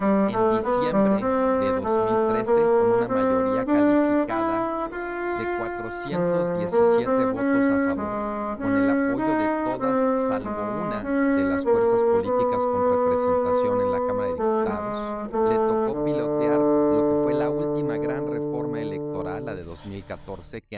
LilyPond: \new Staff \with { instrumentName = "bassoon" } { \time 4/4 \tempo 4 = 98 g8 a8 b8 g8 c'4 a4 | ais4 c'4 d'4 e'4 | f'2 f4 ais8 c'8 | cis'4 gis4 cis'4 dis'4 |
c'4 gis4 cis'4 ais4 | b2.~ b8 a8 | gis4 a4 d2~ | d1 | }